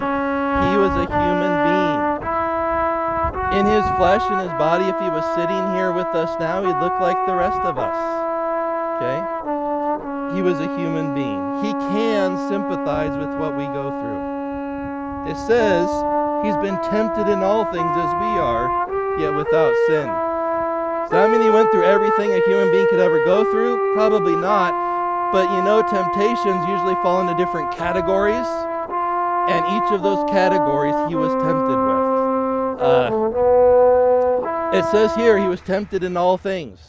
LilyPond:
\new Staff \with { instrumentName = "trombone" } { \time 4/4 \tempo 4 = 54 cis'4 d'4 e'4 fis'4 | e'2 fis'4 e'4~ | e'8 d'8 cis'2.~ | cis'2 d'4 e'4 |
f'4 g'8 ais'8 e'4 a'4 | ais'4 g'4 f'2~ | f'4 e'4 f'4 d'4 | c'4. b16 a16 b4 e'4 | }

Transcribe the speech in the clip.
He was a human being. In his flesh, in his body, if he was sitting here with us now, he'd look like the rest of us. Okay? He was a human being. He can sympathize with what we go through. It says he's been tempted in all things as we are, yet without sin. Does that mean he went through everything a human being could ever go through? Probably not. But you know, temptations usually fall into different categories and each of those categories he was tempted with. Uh, it says here he was tempted in all things.